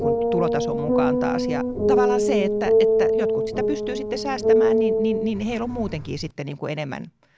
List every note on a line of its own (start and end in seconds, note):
0.00 0.87 A#3
0.87 1.75 B3
1.77 2.64 G#3
2.64 3.53 A3
3.54 4.42 G#3
4.42 5.30 A3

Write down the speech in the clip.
kuin tulotason mukaan taas. Ja tavallaan se, että, että jotkut sitä pystyy sitten säästämään, niin, niin, niin heillä on muutenkin sitten niin kuin enemmän